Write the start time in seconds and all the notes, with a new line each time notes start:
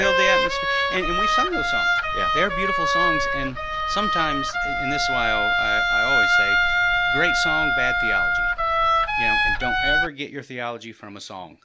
0.01 C5
0.49 C#5
1.00 D#5
1.52 F5
2.02 D#5
2.48 C#5
3.55 D#5
4.53 F5
8.57 E5
9.07 G#5
9.60 F#5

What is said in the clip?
fill the atmosphere, and and we sung those songs. Yeah. they're beautiful songs, and sometimes, and this is why I, I, I always say, great song, bad theology. You know, and don't ever get your theology from a song.